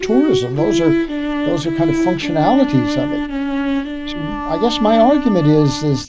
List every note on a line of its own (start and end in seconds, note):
0.00 0.55 F#4
0.57 1.08 E4
1.08 1.63 D4
1.65 2.20 E4
2.21 3.29 D4
3.29 3.84 C#4
3.84 6.04 D4